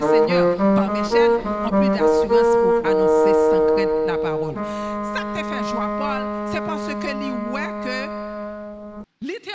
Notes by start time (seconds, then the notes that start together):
0.00 D#3
0.27 F3
0.57 G3
0.85 G#3
1.10 A#3
1.44 G#3
1.70 G3
1.97 D#3
2.28 A#3
2.82 D#3
4.54 G#3